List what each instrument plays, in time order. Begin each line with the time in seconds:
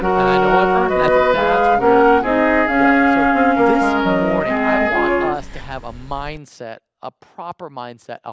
0.00 bassoon F#3, clarinet F#4, oboe A#4, flute F#5
0.88 bassoon B3, oboe B4, flute D#5
1.35 bassoon G#3, clarinet G#4, flute F5
1.78 bassoon A#3, clarinet C#4, oboe A#4, flute F#5
2.22 bassoon C4, clarinet D#4, oboe G#4, flute D#5
2.67 bassoon C#4, clarinet C#4, flute F5
3.33 bassoon C4
3.55 bassoon A#3, oboe A#4
3.80 bassoon G#3
4.02 bassoon F#3, flute D#5
4.45 bassoon G#3, clarinet C4, oboe G#4
4.89 bassoon C#3, clarinet F4, flute C#5